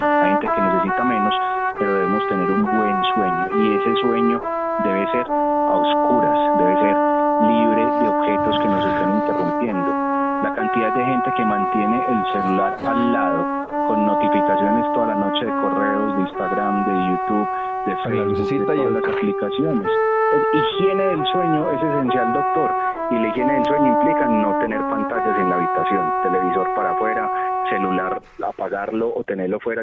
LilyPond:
\new Staff \with { instrumentName = "trombone" } { \time 4/4 \tempo 4 = 68 d'8 e'8 fis'4 g'4 fis'4 | g'4 e'4 d'2~ | d'2. cis'4 | fis'2~ fis'8 cis'4 d'8~ |
d'4. cis'4 fis'4.~ | fis'8 g'2 a'4 g'8 | fis'8 e'8 fis'4 e'8 d'4. | cis'8 fis'2.~ fis'8 | }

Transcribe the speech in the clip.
hay gente que necesita menos, pero debemos tener un buen sueño. Y ese sueño debe ser a oscuras, debe ser libre de objetos que nos estén interrumpiendo. La cantidad de gente que mantiene el celular al lado con notificaciones toda la noche de correos, de Instagram, de YouTube, de Facebook, de todas las aplicaciones. Higiene del sueño es esencial, doctor, y la higiene del sueño implica no tener pantallas en la habitación, televisor para afuera, celular apagarlo o tenerlo fuera.